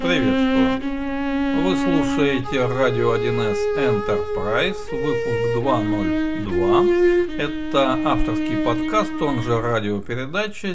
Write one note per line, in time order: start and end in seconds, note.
0.00 0.80 C4
0.81 2.43 C#4
2.43 4.86 G#4
4.87 5.64 A#4
5.64 6.45 D#4
6.50 7.28 F4
7.28 9.71 D#4